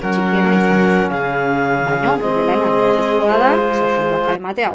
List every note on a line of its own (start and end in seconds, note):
0.00 1.10 F#3
0.00 2.18 C#4
0.00 1.10 A#4
0.00 1.09 F#5
1.09 2.19 C#3
1.09 4.36 G#4
1.09 2.18 F5
2.19 4.36 G#3
2.19 3.27 C4
2.19 3.29 D#5
3.27 4.36 F4
3.27 4.36 C5